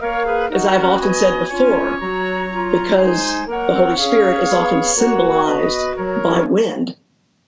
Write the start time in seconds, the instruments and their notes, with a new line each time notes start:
0.00 bassoon A#3, clarinet A#4, oboe C#5, flute F5
0.25 clarinet G#4, oboe B4
0.49 bassoon D#4, clarinet F#4, oboe A#4, flute F#5
0.77 bassoon C#4
0.99 bassoon B3, oboe D#5, flute G#5
1.49 bassoon C#4, clarinet F4, oboe C#5
1.99 bassoon F#3, clarinet F#4, flute A#5
2.52 clarinet F4
2.97 bassoon G#3, clarinet D#4, oboe C5, flute G#5
3.46 bassoon A#3, clarinet A#4, oboe C#5, flute F#5
3.73 bassoon C4
3.96 bassoon C#4, clarinet G#4, flute F5
4.48 bassoon B3
4.95 bassoon A#3, clarinet F#4, flute F#5
5.44 bassoon B3, oboe B4, flute D#5
5.96 bassoon F#3, oboe A#4, flute C#5
6.21 clarinet E4